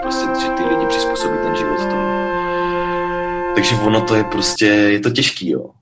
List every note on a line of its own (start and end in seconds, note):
0.00 0.58 C4
0.00 1.15 E4
0.00 4.53 C5
0.00 1.15 G5
0.62 1.18 A#3
1.17 1.75 A3
1.17 4.56 F4
1.17 4.56 A5
1.76 2.30 G3
2.30 3.43 F3
3.43 4.56 F4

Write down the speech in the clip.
Prostě, že ty lidi přizpůsobí ten život tomu. Takže ono to je prostě, je to těžký, jo.